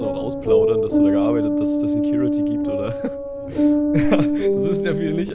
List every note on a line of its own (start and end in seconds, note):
0.00 0.44 C#4
0.45 0.89 A3
0.91 2.63 D4
2.63 3.51 C#4
3.55 4.38 D4
4.38 5.27 G3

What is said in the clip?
du auch ausplaudern, dass du da gearbeitet, dass es da Security gibt oder das wissen ja viele nicht,